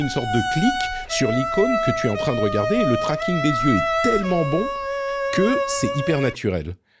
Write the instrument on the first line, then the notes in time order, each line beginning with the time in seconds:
violin
0.00 F#5
1.09 E5
2.14 D#5
3.19 E5
4.22 C#5